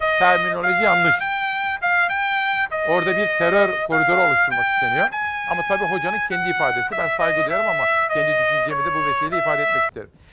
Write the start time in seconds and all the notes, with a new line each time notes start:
0.00 D#5
0.62 F5
1.19 G5
1.81 F5
2.09 G5
2.70 D#5
3.91 F5
4.50 G5
5.11 G#5
6.30 F#5
6.91 E5
7.18 D#5
7.49 E5
8.09 D#5
8.69 C#5
9.31 E5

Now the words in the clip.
terminoloji yanlış. Orada bir terör koridoru oluşturulmak isteniyor. Ama tabii hocanın kendi ifadesi. Ben saygı duyarım ama kendi düşüncemi de bu vesileyle ifade etmek isterim.